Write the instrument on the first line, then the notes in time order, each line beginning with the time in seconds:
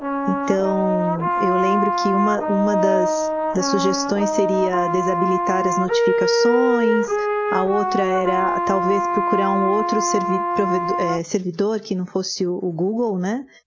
trombone
0.00 C#4
0.60 D#4
1.19 F4
2.40 D#4
3.57 C#4
4.17 D#4
4.72 F4
5.88 A#4
7.07 G#4
7.66 F#4
8.25 F4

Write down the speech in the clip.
Então, eu lembro que uma, uma das, das sugestões seria desabilitar as notificações, a outra era talvez procurar um outro servi é, servidor que não fosse o, Google, né?